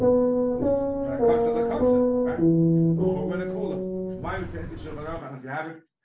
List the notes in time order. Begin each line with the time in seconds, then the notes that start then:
0.00 B3
0.61 C#4
1.19 A#3
1.79 B3
2.38 E3
2.99 F#3